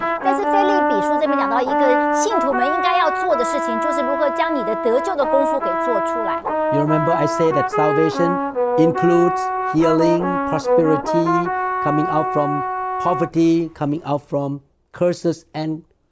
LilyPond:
\new Staff \with { instrumentName = "trombone" } { \time 4/4 \tempo 4 = 144 e'8 cis'8 d'2 cis'4 | d'4. e'8 fis'2 | e'1~ | e'8 dis'4 e'2 dis'8~ |
dis'8 e'4. fis'8 gis'4 cis'8~ | cis'8 b4 fis'2 e'8 | dis'8 cis'4 b8 cis'8 dis'8 f'8 fis'8~ | fis'1 | }